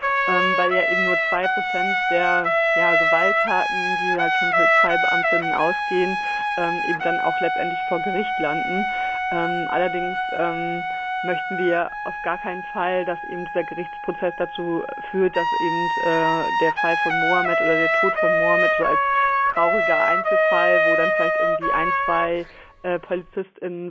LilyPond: \new Staff \with { instrumentName = "trumpet" } { \time 4/4 \tempo 4 = 86 cis''4 e''4 fis''4. e''8~ | e''4 gis''4 fis''8 e''8 fis''8 e''16 fis''16 | gis''2 fis''2~ | fis''1~ |
fis''4 gis''2.~ | gis''2 ais''2 | gis''8 fis''8 e''4 dis''4 cis''4 | e''4 dis''2 cis''4 | }